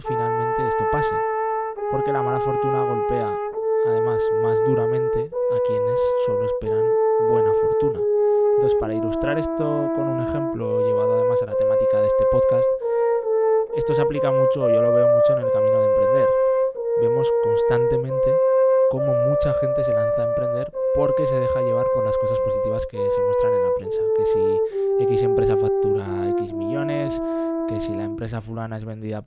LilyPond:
\new Staff \with { instrumentName = "horn" } { \time 4/4 \tempo 4 = 68 a'2 gis'2 | a'2 b'4. a'8~ | a'4 gis'4 e'2 | b'4 c''4. ais'8 a'8 ais'8 |
c''8 d''4 c''4. ais'4~ | ais'8 c''4 d''2 c''8~ | c''2 b'4 a'4 | g'4. f'8 e'2 | }